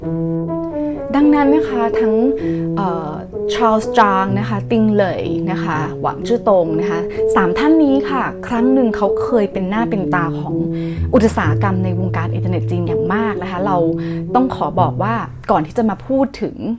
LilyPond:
\new Staff \with { instrumentName = "tuba" } { \time 4/4 \tempo 4 = 126 e4 e'8 d'8 cis'8 b8 a8 gis8 | a4 e4 fis4 gis8 a8 | b4 b,2 e4 | cis4 fis4 gis4 a4~ |
a8 gis8 fis4 gis4 a8 cis'8 | fis8 e8 d4 e4 e,4 | a,2. a8 gis8 | fis8 d8 e4 fis4 b,4 | }